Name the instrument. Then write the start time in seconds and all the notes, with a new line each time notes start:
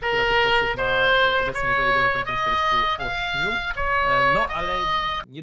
oboe
0.01 A#4
0.77 C5
1.54 C#5
2.25 D#5
2.98 F5
3.75 C#5
4.48 D#5